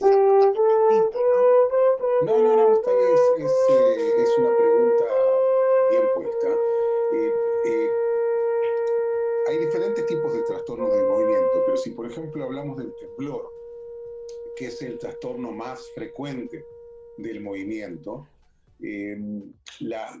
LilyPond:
\new Staff \with { instrumentName = "horn" } { \time 4/4 \tempo 4 = 106 g'4 a'4 b'4 c''8 b'8 | a'4 b'4 c''4 ais'4~ | ais'4 c''2 ais'4~ | ais'1~ |
ais'2. c''4~ | c''4 ais'2.~ | ais'1~ | ais'1 | }